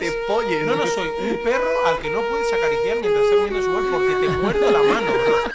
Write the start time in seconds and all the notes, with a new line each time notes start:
0.00 A#4
1.50 B4
2.02 A#4
3.02 G#4
3.50 F#4
4.52 G#4
4.97 A#4